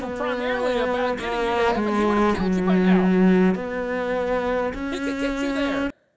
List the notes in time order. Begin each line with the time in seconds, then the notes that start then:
0.00 B3
1.19 A#3
1.75 G#3
2.38 F#3
3.55 B3
4.73 C#4